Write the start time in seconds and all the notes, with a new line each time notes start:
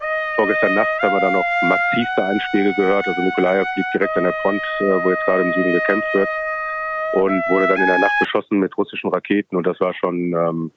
0.00 D#5
0.99 F5
1.99 F#5
4.00 D#5
7.27 E5
7.76 G#5